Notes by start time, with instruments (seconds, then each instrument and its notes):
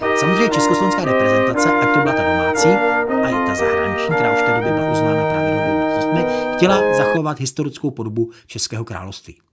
0.00 tuba D#4, trombone G4, horn A#4, trumpet D#5
0.50 tuba D4, trombone F4, trumpet A#5
1.02 tuba C4, trombone G4, horn C5, trumpet D#5
1.52 tuba D4, trombone F4, horn A#4, trumpet F5
2.04 tuba D#4, trombone D#4, trumpet G5
2.54 tuba A#3, trombone D4, trumpet F5
3.07 tuba C4, trombone D#4, trumpet D#5
3.31 trombone F4, horn A4
3.57 tuba A#3, trombone G4, horn A#4
4.10 trombone D4, trumpet F5
4.61 tuba D#3, trombone D#4, trumpet G5
5.63 tuba D#4
6.15 tuba B3
6.50 horn D#5
6.67 tuba G#3, horn C5, trumpet G#5